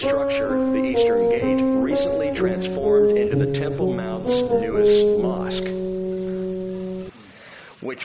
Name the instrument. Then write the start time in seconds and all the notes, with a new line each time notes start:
tuba
0.02 C#4
0.48 C4
0.93 A#3
1.41 C4
1.90 C#4
2.38 F#3
2.82 G#3
3.32 C#3
3.79 F#3
4.25 B3
4.48 A#3
4.72 G#3
5.19 F#3